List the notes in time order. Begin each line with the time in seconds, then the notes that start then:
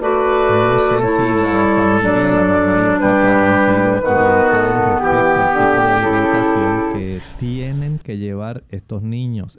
0.00 A3 F#4 B4 D5
0.99 E4 A4 C#5
1.51 G3
2.01 F#3 D4 D5
2.99 G3 G4 B4
4.00 D#3 B3 F#4
4.49 A4
4.99 E3 G4
5.52 D3
6.00 C#3 E4 A4